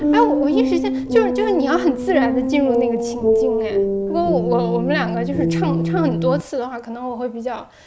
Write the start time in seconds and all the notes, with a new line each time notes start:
0.00 D4
0.50 C4
1.09 B3
2.12 C4
2.65 A#3
3.21 A3
3.70 G3
4.25 F3
5.34 E3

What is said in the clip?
哎，我我一时间就是就是你要很自然的进入那个情境哎。如果我我我们两个就是唱唱很多次的话，可能我会比较